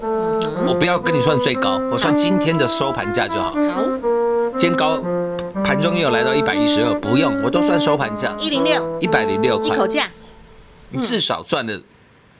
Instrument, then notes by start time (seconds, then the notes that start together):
bassoon
0.00 A3
0.53 F3
1.01 B3
1.53 C4
2.03 D4
2.49 E4
3.00 F4
3.27 E4
3.53 D4
3.73 C4
4.01 A#3
4.51 C4
5.01 F3
5.54 G3
6.05 A3
6.51 D4
7.02 C#4
7.52 D4
7.99 G#3
8.52 E3
9.03 A3